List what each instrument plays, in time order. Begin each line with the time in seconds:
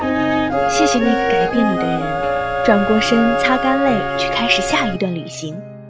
0.00 tuba C4, viola D#4, clarinet D#5, flute G#5
0.49 tuba C#4, viola G#4, clarinet C#5, flute F5
0.99 tuba C4, viola A#4, flute F#5
1.27 tuba A#3
1.47 tuba C4, viola G#4, clarinet D#5, flute G#5
1.76 flute F#5
1.99 tuba C#4, clarinet C#5, flute F5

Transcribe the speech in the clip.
谢谢那个改变你的人，转过身，擦干泪，去开始下一段旅行。